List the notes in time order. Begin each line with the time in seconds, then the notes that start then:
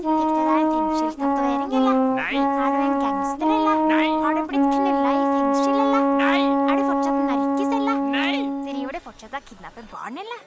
0.00 D#4
1.14 C#4
1.67 C4
2.27 C#4
3.36 D#4
4.46 C#4